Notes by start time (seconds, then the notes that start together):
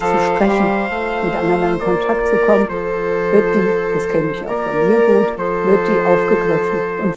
0.00 F3 A4 C5 F5
0.45 G3 G4
0.89 A3 F4
1.79 A#3 D5
2.23 A#4
2.68 F3 A4 C5
4.46 A#3 A#4 D5
5.36 F3 A4 C5